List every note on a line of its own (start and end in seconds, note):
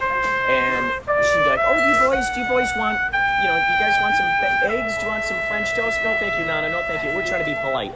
0.00 1.03 C5
1.07 1.56 D5
1.56 2.08 E5
2.11 3.12 F#5
3.12 4.68 G5
4.68 7.81 E5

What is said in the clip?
And she'd be like, "Oh, do you boys, do you boys want, you know, you guys want some eggs? Do you want some French toast? No, thank you, Nana. No, thank you. We're trying to be polite.